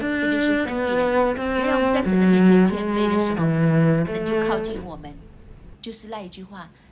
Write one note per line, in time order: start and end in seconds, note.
0.00 0.67 D4
0.68 1.36 B3
1.36 2.03 C4
2.05 2.69 F#3
2.69 3.37 G#3
3.38 4.05 E3
4.07 4.74 A3